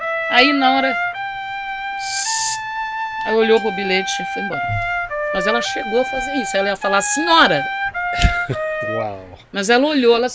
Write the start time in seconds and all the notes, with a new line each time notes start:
0.00 E5
0.57 F5
1.14 G5
2.24 A5
3.40 G5
4.51 F5
5.09 D5
5.63 G5
6.80 G#5
7.35 G5
7.93 F5
8.52 D#5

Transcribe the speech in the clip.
Aí na hora. Aí olhou pro bilhete e foi embora. Mas ela chegou a fazer isso. Ela ia falar, senhora. Uau. Mas ela olhou, ela.